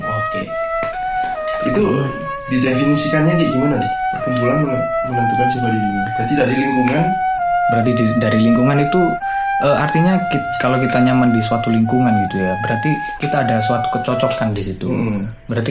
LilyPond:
\new Staff \with { instrumentName = "flute" } { \time 4/4 \tempo 4 = 132 dis''4 e''4 fis''4 dis''4 | cis''2 dis''4.~ dis''16 e''16~ | e''16 fis''4 dis''4 e''4 g''8.~ | g''16 fis''2 gis''4 fis''8.~ |
fis''16 f''4 dis''2 f''8.~ | f''16 g''4 gis''4 f''4.~ f''16~ | f''2 fis''4 gis''4~ | gis''4 fis''2 e''4 | }